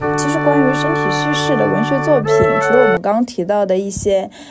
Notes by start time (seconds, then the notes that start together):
0.00 D3 F#4 A4 D5
2.23 A3 A4 C#5 E5
2.61 F#5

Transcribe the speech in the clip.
其实关于身体叙事的文学作品，除了我们刚刚提到的一些。